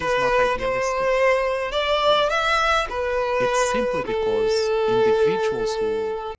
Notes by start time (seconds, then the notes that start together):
0.00 B4
0.58 C5
1.72 D5
2.29 E5
2.89 B4
4.06 A4